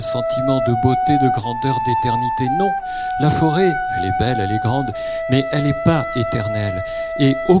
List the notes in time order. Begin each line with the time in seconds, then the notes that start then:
0.00 E5
0.67 F#5
1.41 A5
2.44 G5
2.80 F#5
4.92 E5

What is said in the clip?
sentiment de beauté, de grandeur, d'éternité. Non, la forêt, elle est belle, elle est grande, mais elle n'est pas éternelle. Et au